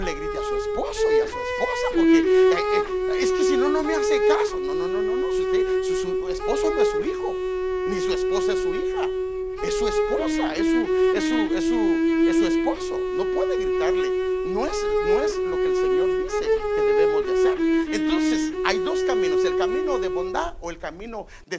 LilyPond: \new Staff \with { instrumentName = "viola" } { \time 4/4 \tempo 4 = 94 gis'4. a'8 b'4 e'8 fis'8 | gis'8 fis'4. gis'4 fis'4~ | fis'2 gis'4 fis'4~ | fis'2. gis'4 |
dis'8 e'8 fis'8 dis'8 e'2 | fis'2. gis'4 | fis'4. gis'16 a'16 gis'4 fis'8 e'8 | dis'4 fis'2. | }